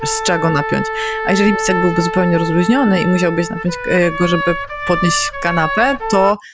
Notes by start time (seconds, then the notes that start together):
0.00 A4
3.67 B4
4.00 C#5
4.68 D5
5.32 C#5
5.99 A4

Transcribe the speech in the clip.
z czego napiąć. A jeżeli bicek byłby zupełnie rozluźniony i musiałbyś napiąć y, go, żeby podnieść kanapę, to